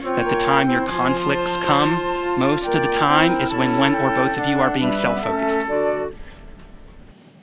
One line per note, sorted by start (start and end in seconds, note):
0.00 0.24 C4
0.00 0.66 F4
0.00 0.65 C#5
0.00 0.86 G5
0.24 0.66 A#3
0.66 0.87 C4
0.66 0.87 E4
0.66 2.60 C5
0.86 2.20 F3
0.86 3.07 F4
0.86 1.18 G#5
1.22 2.63 A5
2.20 2.63 F4
2.60 3.06 A#3
2.60 3.04 D5
2.60 3.49 G5
3.05 3.49 C4
3.05 4.35 E4
3.05 3.27 C5
3.27 3.49 A#4
3.49 4.36 C#4
3.49 4.79 A4
3.49 3.92 A5
3.92 4.35 G5
4.35 5.00 D4
4.35 4.79 D4
4.35 4.78 F#5
4.79 5.24 G3
4.79 5.22 B4
4.79 5.66 E5
5.03 5.13 C#4
5.13 5.24 B3
5.22 5.67 A3
5.22 5.67 C#4
5.22 6.09 A4
5.67 6.10 D3
5.67 6.11 F#4
5.67 6.11 D5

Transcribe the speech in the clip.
that the time your conflicts come, most of the time, is when one or both of you are being self focused.